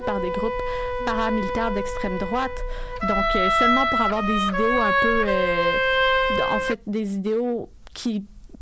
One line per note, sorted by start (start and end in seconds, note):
0.00 3.00 B4
3.00 4.12 E5
4.15 4.52 D#5
4.52 5.26 C#5
5.26 6.74 C5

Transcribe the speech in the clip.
par des groupes paramilitaires d'extrême droite. Donc, euh, seulement pour avoir des idéaux un peu, euh, en fait, des idéaux qui